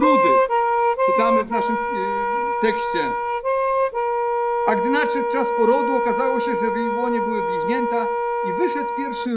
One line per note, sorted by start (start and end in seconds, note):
0.00 0.48 C5
0.48 0.96 A#4
0.96 1.45 C5
1.49 3.42 A#4
3.42 3.91 C5
3.92 9.28 A#4